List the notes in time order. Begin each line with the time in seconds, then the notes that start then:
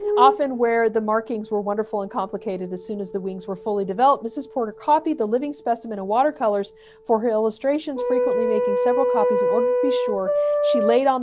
0.00 G#4
0.37 A4
7.95 B4
10.25 D5